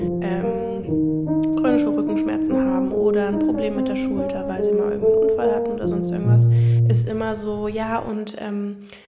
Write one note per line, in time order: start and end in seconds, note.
0.00 0.42 F3
0.42 0.83 A#3
0.87 1.26 D#3
1.26 1.66 D#4
1.66 2.06 D4
2.06 2.48 D#4
2.49 2.90 C4
2.90 3.32 G#3
3.32 3.53 D#4
3.53 3.74 C#4
3.74 4.16 C4
4.16 4.56 C#4
4.56 4.98 G#3
5.00 5.39 A3
5.39 5.81 A#3
5.82 6.24 F3
6.24 7.07 A#2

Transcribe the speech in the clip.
ähm, chronische Rückenschmerzen haben oder ein Problem mit der Schulter, weil sie mal irgendeinen Unfall hatten oder sonst irgendwas, ist immer so, ja, und ähm,